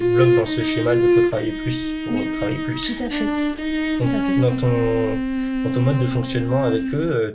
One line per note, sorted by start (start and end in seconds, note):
0.00 0.43 F4
0.43 0.87 D#4
0.87 1.32 F4
1.33 3.10 D#4
3.10 3.55 D4
3.58 4.02 D#4
4.02 4.46 C#4
4.46 7.13 C4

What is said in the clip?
bloque dans ce schéma de faut travailler plus pour travailler plus. Tout à fait. Tout à fait. Dans ton, dans ton mode de fonctionnement avec eux,